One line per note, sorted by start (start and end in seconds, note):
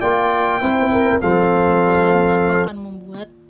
0.00 0.61 A#3
0.00 0.61 F4
0.00 0.59 D5
0.00 1.19 G5
0.61 1.20 C4
0.61 1.20 E4
0.61 0.90 C5
0.92 1.21 A#4
1.20 2.68 F3
1.20 2.68 C4
1.20 2.68 A4
1.20 2.68 F5